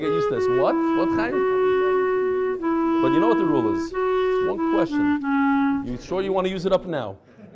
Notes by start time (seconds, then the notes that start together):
0.00 G#4
0.33 F#4
0.65 E4
1.28 F#4
2.58 E4
3.90 F#4
4.54 E4
4.87 D4
5.18 C#4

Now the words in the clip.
get used to this. What? What, Chaim? How do you learn these in? Maybe you have to do that. But you know what the rule is? It's one question. You sure you want to use it up now?